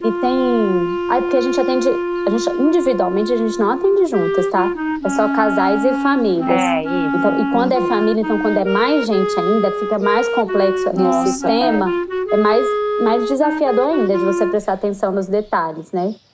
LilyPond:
\new Staff \with { instrumentName = "clarinet" } { \time 4/4 \tempo 4 = 132 f'1~ | f'1~ | f'4 g'4 f'8 dis'8 cis'4~ | cis'2 c'4 cis'4~ |
cis'4 f'4 dis'4 ais'4 | gis'2 ais'4 fis'4 | c'4 cis'8 dis'8 f'8 fis'8 gis'4~ | gis'4. dis'8 gis'8 fis'8 f'4 | }